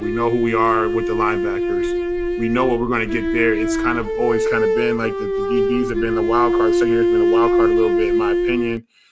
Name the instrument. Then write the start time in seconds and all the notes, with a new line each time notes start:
viola
0.00 F4
3.07 E4
4.04 A4
5.01 G4
5.93 F4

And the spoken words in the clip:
We know who we are with the linebackers. We know what we're going to get there. It's kind of always kind of been like the, the DBs have been the wild card. The secondary has been the wild card a little bit, in my opinion.